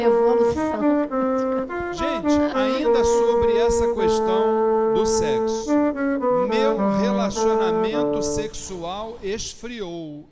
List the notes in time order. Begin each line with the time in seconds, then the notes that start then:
0.00 A#3
0.54 D#4
0.79 D4
1.10 C4
1.68 F4
1.96 E4
2.22 D4
2.52 C4
2.83 A#3
3.95 A3
5.65 D4
5.93 C#4
6.19 B3
6.47 A3
6.76 G3
7.34 A3
7.90 D3